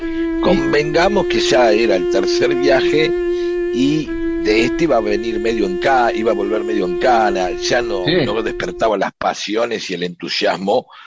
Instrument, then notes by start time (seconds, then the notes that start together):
viola
0.00 E4
0.80 F4
4.05 E4
4.87 F4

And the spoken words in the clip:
convengamos que ya era el tercer viaje y de este iba a venir medio en cana, iba a volver medio en cana, ya no, Sí. no despertaba las pasiones y el entusiasmo